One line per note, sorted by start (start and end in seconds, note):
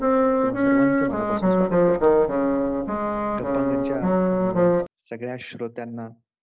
0.00 0.53 C4
0.53 1.10 C#4
1.11 1.40 G#3
1.41 1.69 F#3
1.70 1.98 F3
1.99 2.27 D#3
2.27 2.84 C#3
2.86 3.41 G#3
3.41 3.98 C#3
4.01 4.54 F#3
4.54 4.82 F3